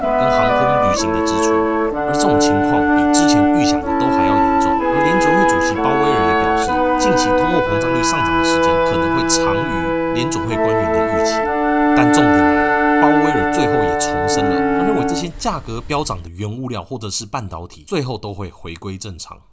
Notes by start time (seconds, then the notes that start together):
0.00 G#3 B3 B4 E5
0.48 D5
0.94 A3 E4 A4 C#5
1.90 D3 D4 F#5
2.86 D4
3.81 C#4 E4 A5
4.78 B3 G#4 G#5
5.74 A3 C#5 F#5
6.66 B3 D#4 B4
7.64 E3 E4 G#5
10.48 A3 A4 E5
11.42 D4 F#5
13.35 D3
14.31 C#4